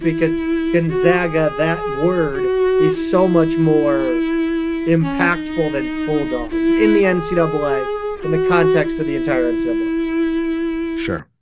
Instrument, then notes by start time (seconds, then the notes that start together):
viola
0.01 E4
0.89 F#4
1.17 G#4
2.34 F#4
2.94 E4
5.00 C#4
5.30 D#4
6.51 E4
7.02 G#4
8.22 F#4
8.83 E4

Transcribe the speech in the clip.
because Gonzaga, that word is so much more impactful than Bulldogs in the NCAA in the context of the entire NCAA. sure.